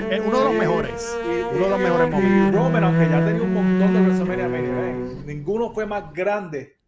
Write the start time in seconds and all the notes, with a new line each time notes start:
0.00 A3
0.84 A#3
1.68 B3
2.12 G3
2.53 E3
3.41 F#3
4.29 B2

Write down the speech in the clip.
Uno de los Sí, mejores. y- uno de los y- mejores momentos. Y Roman, aunque ya tenía un montón de WrestleMania Main Event, ninguno fue más grande